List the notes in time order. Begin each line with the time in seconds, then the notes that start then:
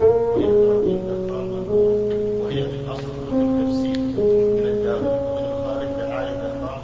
0.00 A#3
0.41 G#3
0.84 F#3
1.67 G#3
2.50 C#3
3.31 C4
4.16 G#3
5.01 C#4